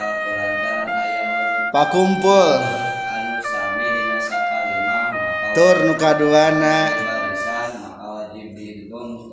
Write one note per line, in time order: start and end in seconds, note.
0.00 0.86 D#5
0.86 1.72 F5
1.74 3.43 G5
3.43 4.29 D5
4.31 5.12 F5
5.12 5.97 D#5
5.99 7.71 D5